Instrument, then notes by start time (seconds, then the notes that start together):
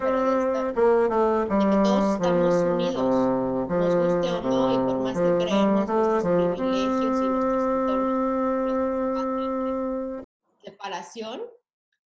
bassoon
0.00 C4
0.75 A#3
1.09 A3
1.49 G3
2.18 F3
2.93 C3
3.68 F3
4.41 C3
5.13 F3
5.49 G3
5.87 A3
6.22 F3
6.56 C4